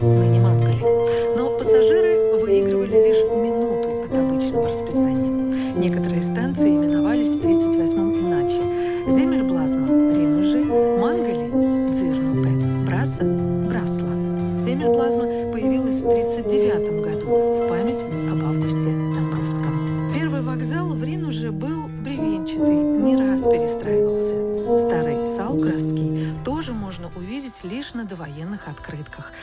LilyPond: \new Staff \with { instrumentName = "tuba" } { \time 4/4 \tempo 4 = 73 ais,4 ais4 a4 g8 a8 | ais4 c'8 ais8 c'4 f4 | d'4 e'4 f'4 c'4 | d'4 ais4 c'4 c4 |
f2 ais4 c'8 ais8 | gis4 ais4 dis2~ | dis2. dis'8 d'8 | c'8 ais8 gis4 ais4 dis4 | }